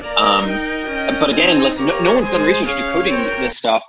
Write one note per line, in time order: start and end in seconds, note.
0.00 0.42 A#3
0.00 1.34 A#4
0.00 0.44 D5
0.00 0.47 A#5
0.42 0.86 D#4
0.42 1.76 D#5
0.42 1.31 G5
0.86 1.31 C#4
1.31 1.76 C4
1.31 1.78 D#4
1.31 1.75 G#5
1.75 2.19 A#3
1.75 2.18 G4
1.75 2.22 C#5
1.75 2.19 A#5
2.18 2.63 G#3
2.18 3.07 G#4
2.18 2.64 C5
2.18 2.64 G#5
2.64 3.07 C#4
2.64 3.52 C#5
2.64 3.08 F5
3.07 3.29 C4
3.07 3.53 A#4
3.07 3.52 G5
3.33 3.53 A#3